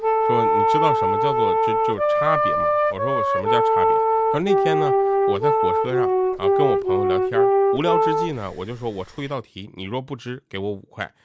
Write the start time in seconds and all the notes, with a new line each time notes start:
0.00 A4
1.96 D5
2.95 C#5
3.41 A4
4.42 G4
5.38 A4
5.86 F#4
6.38 G4
6.81 F#4
7.30 G4
7.82 A4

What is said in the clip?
说你知道什么叫做就就差别吗？我说我什么叫差别？他说那天呢，我在火车上啊，跟我朋友聊天，无聊之际呢，我就说我出一道题，你若不知，给我五块；